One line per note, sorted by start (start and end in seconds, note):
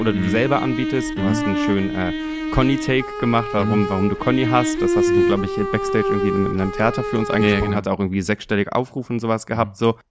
0.00 1.16 D#4
1.16 1.76 D4
1.76 2.96 D#4
2.98 4.18 G#4
4.21 4.77 D#4
4.77 5.36 F4
5.36 6.56 G4
6.58 7.77 G#4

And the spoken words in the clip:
oder du Mhm. selber anbietest, du Mhm. hast einen schönen äh, Conny-Take gemacht, warum, warum du Conny hast. Das hast du, Mhm. glaube ich, Backstage irgendwie in, in einem Theater für uns angesprochen, genau. hat auch irgendwie sechsstellige Aufrufe und sowas gehabt, so.